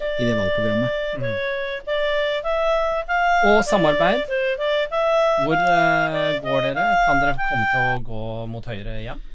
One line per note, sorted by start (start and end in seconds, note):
0.00 1.20 D5
1.20 1.81 C#5
1.86 2.43 D5
2.43 3.04 E5
3.08 3.65 F5
3.65 4.27 D5
4.27 4.58 C5
4.58 4.88 D5
4.90 5.49 E5
5.49 6.11 F5
6.11 6.42 D5
6.42 6.73 D#5
6.74 7.35 F5
7.36 7.97 G5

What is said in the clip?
i det valgprogrammet. Mm. Og samarbeid. Hvor uh, går dere? Kan dere komme til å gå mot Høyre igjen?